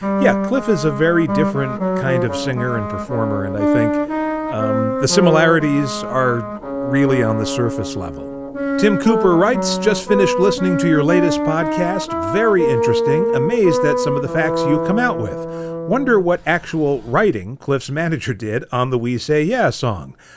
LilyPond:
\new Staff \with { instrumentName = "bassoon" } { \time 4/4 \tempo 4 = 118 g4 gis4. g8 gis8 fis8 | f8 cis8 gis4 cis4 d'4 | dis'4 c'4 f4 gis4~ | gis4 cis2.~ |
cis8. cis'4 a8 gis8 fis4 b16~ | b8. cis'4 d'4 dis'4 e'16~ | e'8. ais2 b4~ b16 | e1 | }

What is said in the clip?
yeah, Cliff is a very different kind of singer and performer, and I think um, the similarities are really on the surface level. Tim Cooper writes, just finished listening to your latest podcast. Very interesting. Amazed at some of the facts you come out with. Wonder what actual writing Cliff's manager did on the We Say Yeah song.